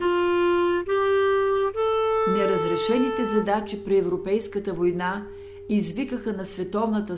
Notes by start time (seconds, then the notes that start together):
0.00 F4
0.85 G4
1.73 A4
3.47 G4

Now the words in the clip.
Неразрешените задачи при Европейската война извикаха на световната